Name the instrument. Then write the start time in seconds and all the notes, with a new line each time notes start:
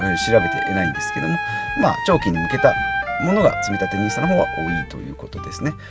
trumpet
0.00 G5
0.93 G#5
1.86 A#5
2.09 G#5
2.19 A#5
2.34 G#5
2.57 G5
3.06 F5
3.28 E5
3.49 F5
3.71 G5